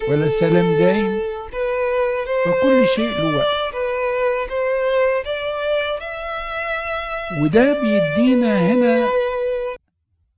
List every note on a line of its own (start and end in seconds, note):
0.00 1.48 A4
1.52 2.26 B4
2.26 2.96 C5
2.96 3.71 D5
3.72 4.47 B4
4.49 5.24 C5
5.25 6.00 D5
6.00 7.50 E5
7.52 8.26 D5
8.26 9.76 B4